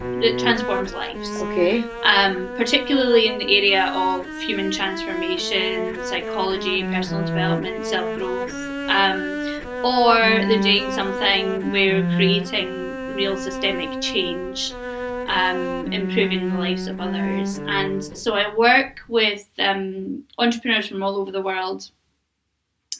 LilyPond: \new Staff \with { instrumentName = "cello" } { \time 4/4 \tempo 4 = 106 b,4 b8 ais8 gis4 ais4 | b2~ b8 cis'4 dis'8~ | dis'8 e'4 a4 b8 a8 gis8 | fis8 e4 a4 b8 cis'4 |
d'4 b4 g4 c'8 b8 | a8 g8 f4 c'2~ | c'2 b4 c'4 | fis2 g4 d4 | }